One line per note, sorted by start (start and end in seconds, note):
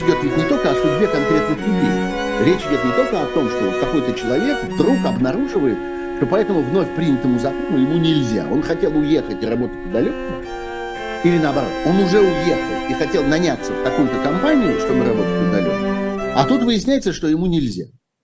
0.00 0.49 B2
0.00 0.26 D#4
0.00 0.52 F#4
0.00 0.26 B4
0.26 0.52 E4
0.26 0.52 C#5
0.50 0.76 B3
0.50 1.03 F#4
0.50 1.58 B4
0.50 1.04 D#5
0.78 1.04 A#3
1.03 1.58 G#3
1.03 1.55 G#4
1.03 1.56 E5
1.56 2.09 F#3
1.56 2.60 C#4
1.56 2.09 A#4
1.56 2.61 F#5
2.09 2.60 G#3
2.09 2.61 B4
2.60 3.12 A#3
2.60 5.21 F#4
2.60 3.13 C#5
2.60 3.11 E5
3.11 4.18 B3
3.11 4.17 B4
3.11 4.15 D#5
4.17 4.67 A#3
4.17 10.94 C#5
4.17 4.69 F#5
4.67 5.19 F#3
4.67 5.22 A#5
5.21 9.90 C#4
5.21 11.49 F4
5.21 10.44 G#5
9.90 10.43 C4
10.43 10.95 A#3
10.43 13.83 G5
10.94 11.21 A3
10.94 13.55 C5
11.21 11.47 A#3
11.47 13.56 C4
11.47 13.57 E4
13.57 14.08 B3
13.57 14.09 D4
13.57 14.61 G4
13.85 14.04 F5
14.04 14.31 C4
14.04 15.64 C4
14.04 15.08 E5
14.31 14.57 B3
14.61 14.87 A3
14.61 15.62 A4
14.87 15.12 G3
15.12 15.64 F3
15.12 16.17 D5
15.62 16.19 G3
15.62 16.16 B3
15.62 16.66 G4
16.17 16.71 C3
16.17 16.72 G3
16.17 16.69 E5